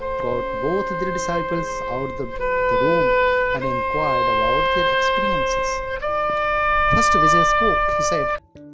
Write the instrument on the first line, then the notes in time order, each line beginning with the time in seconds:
oboe
0.00 C5
2.39 B4
3.60 C5
6.00 D5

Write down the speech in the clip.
got both their disciples out the, the room and inquired about their experiences. First, Vijay spoke. He said,